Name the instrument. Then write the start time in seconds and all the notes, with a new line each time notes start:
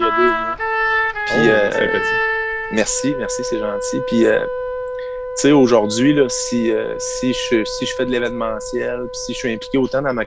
oboe
0.00 E4
0.59 A4
1.14 G#4
1.72 A4
2.85 B4